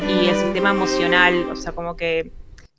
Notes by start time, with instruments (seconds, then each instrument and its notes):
0.00 cello G3, viola D4, violin B4 D5
0.27 viola D#4
0.41 viola F4
0.54 cello C4, viola D#4, violin G4 C5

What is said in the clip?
Y el sistema emocional, o sea, como que,